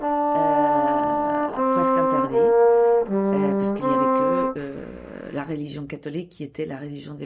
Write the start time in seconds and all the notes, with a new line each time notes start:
0.00 D4
1.55 C4
2.29 A#3
3.06 G3
3.79 C4